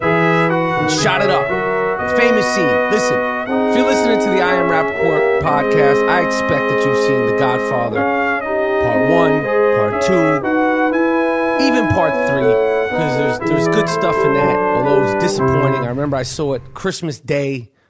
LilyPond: <<
  \new Staff \with { instrumentName = "trumpet" } { \time 4/4 \tempo 4 = 121 e''4 fis''4 e''2 | dis''2. fis''4~ | fis''4 e''2 dis''4~ | dis''1 |
f''4 dis''2. | e''4 fis''4 gis''2~ | gis''4 fis''2 e''8 d''8 | c''2 b'4 c''4 | }
  \new Staff \with { instrumentName = "horn" } { \time 4/4 b'2~ b'16 cis''8. ais'4 | b'2. gis'4~ | gis'2 g'4 gis'4~ | gis'1~ |
gis'4 g'4 gis'4 c''4 | cis''4 b'2. | cis''2 b'8 a'8 gis'4 | a'2 g'2 | }
  \new Staff \with { instrumentName = "trombone" } { \time 4/4 gis'4 fis'4 gis'4 fis'4~ | fis'2. dis'4~ | dis'4 cis'4 ais4 c'4~ | c'1 |
cis'4 dis'2 gis'4~ | gis'4 fis'4 e'2~ | e'2 dis'4 e'4~ | e'4 d'2 e'4 | }
  \new Staff \with { instrumentName = "tuba" } { \time 4/4 e4. dis8 cis4 fis4 | b2. c'4~ | c'4 cis'2 gis4~ | gis1 |
cis'2 c'4 gis4 | cis'4 dis'4 e'4~ e'16 dis'8. | cis'8 b8 a4 b4 e4 | a8 g8 fis4 g4 c4 | }
>>